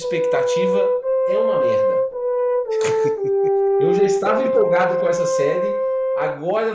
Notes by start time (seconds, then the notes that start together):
0.00 B4
1.02 C5
2.11 B4
2.65 A4
3.17 G4
4.24 C5